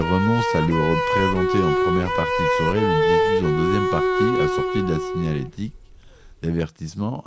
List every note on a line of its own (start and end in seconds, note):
0.00 0.68 A#4
0.71 1.35 B4
1.35 2.03 F#4
2.05 2.74 B4
2.75 3.42 A4
3.42 5.46 F#4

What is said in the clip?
renonce à le représenter en première partie de soirée le diffuse en deuxième partie, assortie de la signalétique d'avertissement